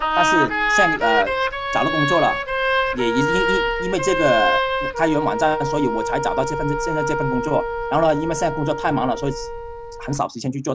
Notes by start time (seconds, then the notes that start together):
0.00 D#4
0.49 G#4
0.99 A#4
1.25 C5
1.51 C#5
2.46 C5
2.97 A#4
3.97 C5
4.94 A#4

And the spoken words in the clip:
但是现在呃找到工作了，也也因因因为这个开源网站，所以我才找到这份现在这份工作。然后呢，因为现在工作太忙了，所以很少时间去做。